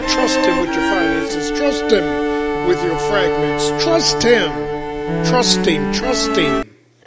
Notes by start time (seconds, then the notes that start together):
0.00 C4 D#4 C5 A5
0.65 C#4 E4 A#4 G5
0.99 A4
1.28 D4 F#5
2.54 D3
5.06 E3
5.38 F#3
5.67 G3
6.01 A3 C#4 E5
6.34 G4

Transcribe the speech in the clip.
Trust Him with your finances. Trust Him with your fragments. Trust Him. Trust Him. Trust Him.